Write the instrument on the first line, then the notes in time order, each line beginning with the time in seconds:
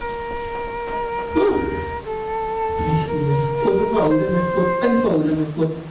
flute
0.00 A#4
2.05 A4
3.06 A#4
4.09 C5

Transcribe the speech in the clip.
Oeh. Die Here. Ons moet verhouding met God, in verhouding met God